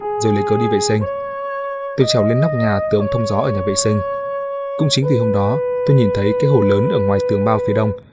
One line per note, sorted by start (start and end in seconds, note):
0.00 1.00 G#4
1.00 2.00 C#5
2.00 3.00 D#5
3.00 5.00 C#5
5.02 8.02 B4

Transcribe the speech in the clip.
rồi lấy cớ đi vệ sinh. Tôi trèo lên nóc nhà từ ống thông gió ở nhà vệ sinh. Cũng chính vì hôm đó, tôi nhìn thấy cái hồ lớn ở ngoài tường bao phía đông,